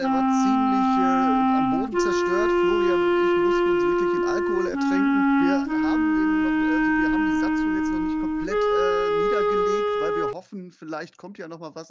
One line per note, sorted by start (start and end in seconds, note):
0.00 1.87 C4
1.92 4.72 F4
4.72 5.65 C#4
5.65 8.47 D#4
8.47 10.33 G#4